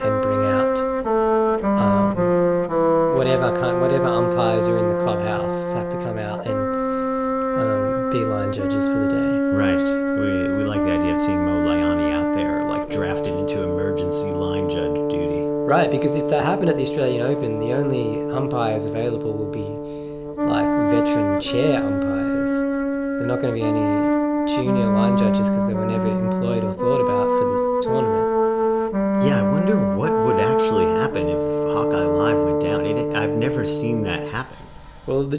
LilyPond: \new Staff \with { instrumentName = "bassoon" } { \time 4/4 \tempo 4 = 56 c'4 a8 g8 f8 e8 f4~ | f2 c'2 | cis'2 d'2 | d1~ |
d2. d'4 | cis'2 d'4 g4 | fis4 b4 a4 g4 | a4 d2. | }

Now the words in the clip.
and bring out um, whatever kind, whatever umpires are in the clubhouse have to come out and um, be line judges for the day. Right. We, we like the idea of seeing Mo Lahyani out there, like drafted into emergency line judge duty. Right, because if that happened at the Australian Open, the only umpires available will be like veteran chair umpires. There are not going to be any junior line judges because they were never employed or thought about for this tournament. Yeah, I wonder what would actually happen if Hawkeye Live went down. It, I've never seen that happen. Well, the